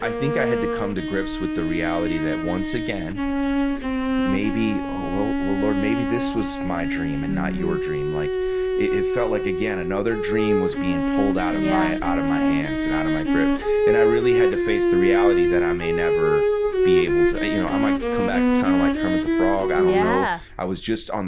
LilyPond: \new Staff \with { instrumentName = "viola" } { \time 4/4 \tempo 4 = 95 ais4. dis'2~ dis'8~ | dis'4 cis'4 c'4 cis'4~ | cis'1 | fis'1 |
gis'4 cis'4 dis'4 cis'4 | dis'4 cis'8 gis'4 fis'8 f'4~ | f'4 gis'4. fis'8 f'8 dis'8 | cis'8 ais8 b8 cis'8 dis'8 e'8 fis'4 | }